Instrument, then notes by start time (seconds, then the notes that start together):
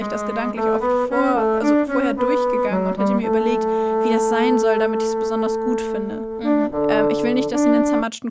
bassoon
0.00 G#3
0.56 A3
0.80 B3
1.10 C#4
1.35 A3
1.61 D4
1.87 C#4
2.16 B3
2.70 F#3
2.96 G3
3.21 A3
6.42 D4
6.71 D3
7.51 D4